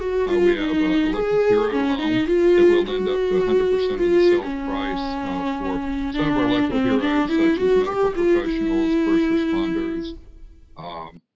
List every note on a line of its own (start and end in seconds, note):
0.00 0.29 F#4
0.29 0.57 F4
0.57 1.13 D#4
1.13 1.70 G#4
1.70 1.98 C#4
1.98 2.26 D#4
2.26 2.84 F4
2.87 3.98 F#4
3.98 4.41 F4
4.43 6.14 C#4
6.14 6.71 D4
6.71 6.99 C4
7.01 7.28 D4
7.28 7.57 E4
7.57 7.85 F#4
7.85 8.13 G4
8.15 8.43 F4
8.43 10.15 E4